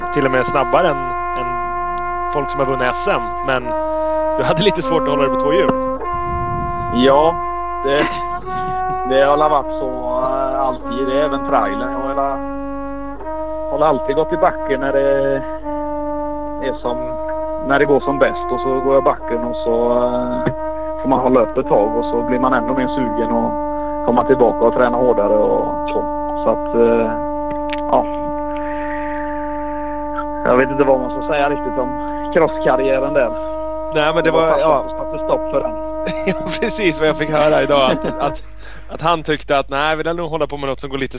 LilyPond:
\new Staff \with { instrumentName = "trombone" } { \time 4/4 \tempo 4 = 50 f'2. dis'4 | c'4 f'2 fis'4 | dis'4 cis'2 dis'4~ | dis'4 d'4 dis'4 f'4 |
dis'2 d'2~ | d'1~ | d'2. dis'4~ | dis'1 | }